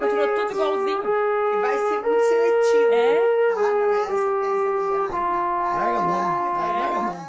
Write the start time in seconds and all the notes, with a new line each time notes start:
0.00 G#4
0.51 G4
1.04 G#4
2.03 A#4
3.56 G#4
4.08 G4
5.12 F4